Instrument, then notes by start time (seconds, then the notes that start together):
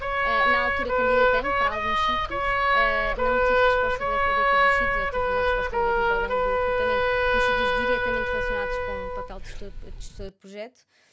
oboe
0.00 C#5
0.88 B4
1.43 C#5
1.71 D#5
2.30 C#5
3.17 B4
3.99 C#5
5.12 B4
5.72 A#4
6.28 B4